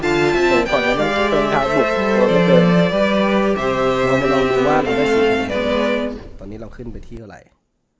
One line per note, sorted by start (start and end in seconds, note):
0.00 0.34 D3
0.00 0.65 F4
0.00 0.32 F5
0.00 0.65 A5
0.32 0.67 C4
0.32 0.65 E5
0.65 0.97 B3
0.65 1.62 G4
0.65 1.62 D5
0.65 0.97 G5
0.97 1.62 G#3
0.97 1.30 F5
1.30 2.27 E5
1.62 1.94 A3
1.62 2.91 A4
1.62 2.91 C5
1.96 2.28 G3
2.27 2.90 F3
2.27 3.55 D5
2.90 3.55 G3
2.90 4.20 G4
2.90 3.55 B4
3.55 4.22 C3
3.55 4.21 C5
3.55 4.84 E5
4.21 5.50 C4
4.21 4.54 C4
4.21 4.85 G4
4.54 4.85 B3
4.85 5.49 A3
4.85 5.48 A4
4.85 5.48 F5
5.48 6.17 G#3
5.48 6.17 B3
5.48 6.13 B4
5.48 6.13 D5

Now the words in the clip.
โอ้โหฝั่งนั้นแม่งช่วงท้ายบุกเราเหลือเกินลองมาลองดูว่าเราได้สี่คะแนนเนี่ยตอนนี้เราขึ้นไปที่เท่าไหร่